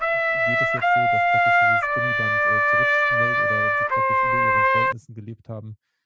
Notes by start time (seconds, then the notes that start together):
0.00 E5
0.81 F5
1.82 D5
3.90 C5